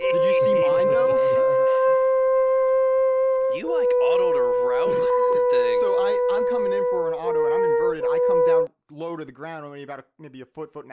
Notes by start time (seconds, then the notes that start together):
0.00 C5
3.63 B4
7.23 A#4
7.99 B4